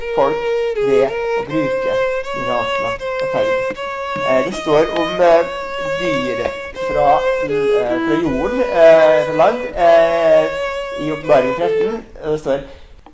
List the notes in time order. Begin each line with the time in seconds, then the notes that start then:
0.00 A#4
0.75 G#4
1.07 A#4
1.49 C5
2.23 C#5
2.99 C5
3.75 C#5
4.51 D#5
5.22 C#5
6.75 C5
7.48 G#4
7.89 E4
8.23 B4
9.78 C#5
11.23 B4
11.61 A4